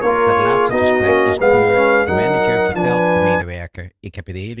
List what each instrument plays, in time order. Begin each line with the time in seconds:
0.00 tuba A#3, trombone F4, horn A#4, trumpet C#5
0.36 horn G#4
0.69 tuba B3, trombone D#4, horn F#4, trumpet D#5
1.03 tuba A#3, trombone C#4
1.39 tuba G#3, trombone B3, horn B4, trumpet F5
1.74 trombone C#4
2.06 tuba F#3, trombone D#4, horn A#4, trumpet F#5
2.74 tuba F3, trombone D4, horn B4, trumpet G#5